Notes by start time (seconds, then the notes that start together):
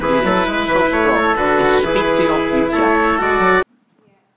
0.00 E3 E4 G#4 B4
0.23 F#3 A4
0.46 G#3 B4
0.67 E3
0.90 A3 C#5
1.14 A4
1.36 D3 F#4 B4
1.81 E3 E4 G#4
2.71 A3 A4 C#5
3.18 G#3 F#4 D5
3.39 F#3